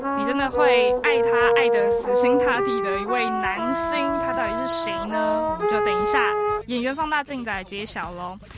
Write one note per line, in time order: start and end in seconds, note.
0.00 0.51 C#4
0.51 1.01 B3
1.01 2.03 A#3
2.05 2.54 B3
2.54 3.05 G4
3.07 3.56 F#4
3.56 5.09 E4
5.09 5.60 D#4
5.60 6.61 G#4